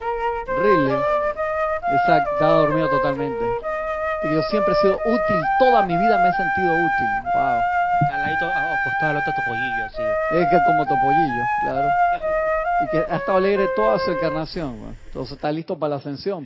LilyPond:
\new Staff \with { instrumentName = "flute" } { \time 4/4 \tempo 4 = 133 ais'4 c''4 d''4 dis''4 | f''4 d''4 c''4 ais'4 | dis''2 d''4 dis''4 | g''4 f''4 g''2 |
f''2 g''2~ | g''2 dis''4 f''4 | g''4 gis''4 f''4 dis''4 | f''8 dis''8 cis''4 c''2 | }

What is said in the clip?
¿Really? Exacto, estaba dormido totalmente. Yo siempre he sido útil, toda mi vida me he sentido útil. Wow. Al ladito, acostado al otro topollillo, así. Es que como topollillo, claro. Y que ha estado alegre toda su encarnación. Entonces está listo para la ascensión.